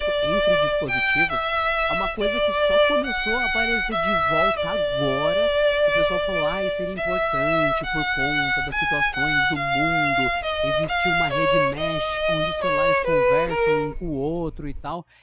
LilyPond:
\new Staff \with { instrumentName = "violin" } { \time 4/4 \tempo 4 = 138 d''2 g''4 e''4~ | e''4 d''2 fis''4~ | fis''4 e''4. d''4.~ | d''1 |
e''2 fis''2 | gis''4 fis''4 f''2 | dis''4 f''4 cis''4 dis''4~ | dis''4 cis''4 b'4 ais'4 | }